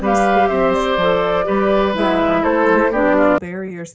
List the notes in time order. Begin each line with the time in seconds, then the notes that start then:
0.00 G3 G4 B4 F5
0.47 C4 C5 E5
0.73 D5
0.97 F3 A4
1.44 G3 G4 B4
1.94 G#3 E4 E5
2.42 A3 A4 C5
2.91 B3 D4 G4 D5
3.18 F4